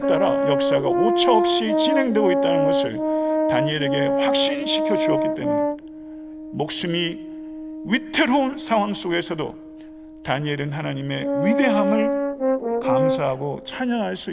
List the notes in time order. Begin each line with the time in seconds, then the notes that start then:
0.00 C#4
0.84 F4
1.65 D#4
2.08 C#4
2.90 D#4
3.74 C#4
4.56 D#4
5.39 D4
5.79 D#4
11.17 C#4
12.38 C4
12.62 A#3
12.82 C4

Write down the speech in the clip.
따라 역사가 오차 없이 진행되고 있다는 것을 다니엘에게 확신시켜 주었기 때문에 목숨이 위태로운 상황 속에서도 다니엘은 하나님의 위대함을 감사하고 찬양할 수